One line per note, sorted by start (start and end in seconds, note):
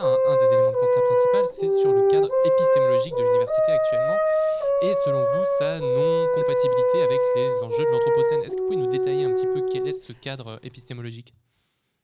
0.00 0.73 C5
0.73 1.50 B4
1.57 2.29 G4
2.29 3.06 C5
3.11 3.47 B4
3.47 4.60 D#5
4.60 5.76 C#5
5.79 7.69 B4
7.69 8.46 A#4
8.48 10.01 F#4